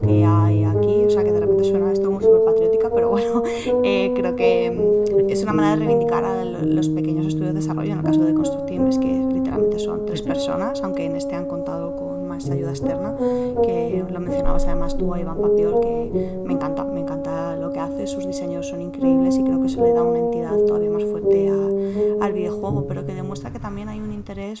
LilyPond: \new Staff \with { instrumentName = "tuba" } { \time 4/4 \tempo 4 = 82 gis,4 gis4 g4 a4 | ais4 b4 ais8 gis8 g8 dis8 | ais4 dis2 dis'8 cis'8 | c'4 gis4 cis'2~ |
cis'4 cis8 cis'8 b8 ais8 fis8 cis'8~ | cis'8 fis8 gis8 ais8 fis8 cis'4.~ | cis'2 c'4 ais4 | gis4 g4 gis4 cis4 | }